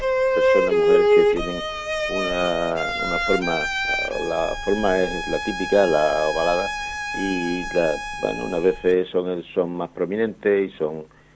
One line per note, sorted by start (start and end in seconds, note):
0.00 0.69 C5
0.69 1.36 G#4
1.36 2.74 D#5
2.76 3.41 F5
3.41 4.10 G5
4.10 8.93 G#5